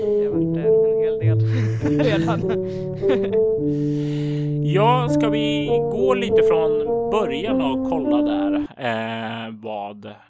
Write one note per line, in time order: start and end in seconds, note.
0.00 0.30 G#3
0.32 0.61 E3
0.61 1.21 A3
1.21 1.80 A2
1.81 2.09 D3
2.09 2.39 E3
2.40 3.00 F#3
3.01 3.30 G3
3.30 3.57 A3
3.57 5.06 D3
5.06 5.66 D4
5.67 5.97 A#3
5.97 6.26 G3
6.28 6.85 A3
6.85 7.45 A#3
7.47 8.04 C4
8.04 8.63 D4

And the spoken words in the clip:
det har varit en, en hel del redan. Ja, ska vi gå lite från början och kolla där eh, vad